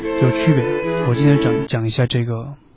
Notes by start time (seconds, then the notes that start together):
0.00 A3 E4 A4 C5
0.56 D3 F4 B4
0.83 E3 E4 G#4
1.00 D4
1.10 A2 C#4 E4 A4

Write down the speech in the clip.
有区别。我今天讲讲一下这个